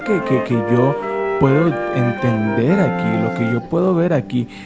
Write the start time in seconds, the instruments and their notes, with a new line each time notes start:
0.00 cello A3, horn C4, saxophone C5, trumpet F5
0.25 trumpet D#5
0.48 cello A#3, horn F4, saxophone A#4, trumpet D5
0.99 horn G4, trumpet E5
1.42 cello A3, horn F4, saxophone C5, trumpet F5
1.68 cello A#3, saxophone D5, trumpet G5
1.94 cello G3
2.15 cello C4, horn E4, saxophone C5
2.40 cello C3, saxophone A#4
2.64 cello F3, horn C4, saxophone A4, trumpet F5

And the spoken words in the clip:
que, que, que yo puedo entender aquí, lo que yo puedo ver aquí,